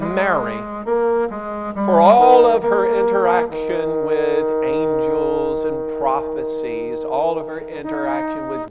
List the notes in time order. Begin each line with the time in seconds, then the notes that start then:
0.00 G#3
0.85 A#3
1.30 G#3
1.74 G3
2.17 D#3
2.61 A#3
3.49 D#3
7.83 D#4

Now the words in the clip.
Mary, for all of her interaction with angels and prophecies, all of her interaction with